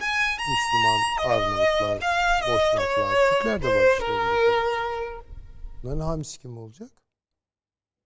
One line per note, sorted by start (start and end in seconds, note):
0.00 0.38 G#5
0.38 1.17 A#5
1.17 1.97 D#5
2.01 2.41 F5
2.41 2.77 D#5
2.77 3.57 C#5
3.62 3.99 C5
3.99 5.19 A#4